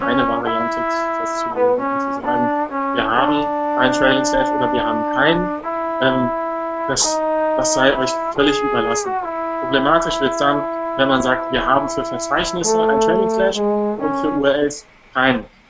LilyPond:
\new Staff \with { instrumentName = "trombone" } { \time 4/4 \tempo 4 = 133 cis'4 e'2~ e'8 b8 | cis'4 d'4 cis'4 d'4~ | d'1~ | d'8 e'2. dis'8~ |
dis'4. e'4 gis'4. | fis'8 e'2.~ e'8~ | e'1 | a2 gis4 cis'4 | }